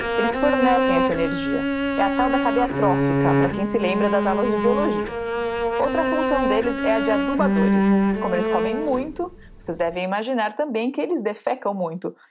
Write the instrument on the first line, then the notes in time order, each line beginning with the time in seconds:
cello
0.00 A#3
0.33 C4
1.14 C#4
2.71 C#3
3.51 G#3
5.07 A#3
5.84 C4
6.63 C#4
7.38 G3
8.15 A3